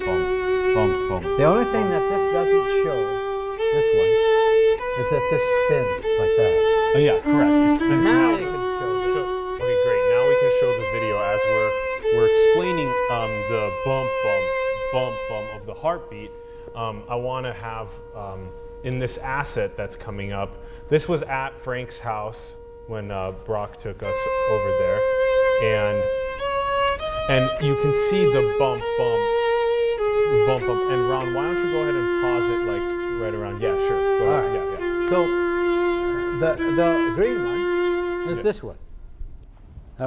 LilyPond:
\new Staff \with { instrumentName = "violin" } { \time 4/4 \tempo 4 = 50 fis'4 g'2 a'4 | b'4 a'4 d'8 e'8 fis'4 | b'4 c''4 a'8 b'8 c''4~ | c''4 ais'2.~ |
ais'1 | c''2 cis''8 dis''8 gis'4 | ais'4 gis'8 fis'8 f'2 | g'4 f'4. e'8 f'4 | }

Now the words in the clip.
bum. Bum bum. The only thing that this doesn't show, this one, is that this spins like that. Oh yeah, correct. It spins Now now. you the- can show this. okay, great. Now we can show the video as we're we're explaining um, the bump bum bump bum of the heartbeat. Um, I want to have um, in this asset that's coming up. This was at Frank's house when uh, Brock took us over there, and and you can see the bump bump bump bump. And Ron, why don't you go ahead and pause it like right around? Yeah, sure. Go All ahead. right. Yeah, yeah. So uh, the the green one is Yeah. this one. I